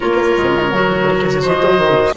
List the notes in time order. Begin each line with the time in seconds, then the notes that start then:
0.00 A#3 F4 A#4 C#5
0.36 G#3
0.72 F#3 F#4
1.41 F3 C5 D#5
1.77 D#3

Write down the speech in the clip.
Y que se sientan orgullosos. Y que se sienta orgulloso.